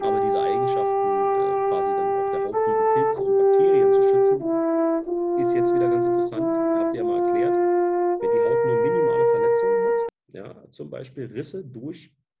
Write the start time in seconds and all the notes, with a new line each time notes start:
0.00 G4
2.52 A4
3.16 G4
4.40 E4
5.06 F4
6.32 E4
6.95 F4
8.20 A#4